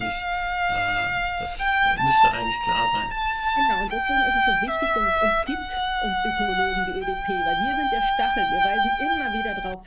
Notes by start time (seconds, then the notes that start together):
0.00 F5
1.58 G5
1.97 A5
2.32 A#5
3.11 A5
3.90 G5
4.67 E5
5.46 F#5
7.00 G5